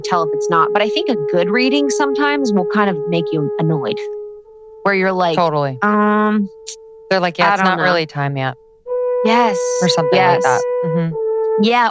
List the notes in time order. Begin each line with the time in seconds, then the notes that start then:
0.00 G#4
4.44 A4
8.86 B4
11.11 A4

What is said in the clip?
tell if it's not, but I think a good reading sometimes will kind of make you annoyed where you're like, totally. um, They're like, yeah, it's not know. really time yet yes. or something yes. like that. hmm Yeah.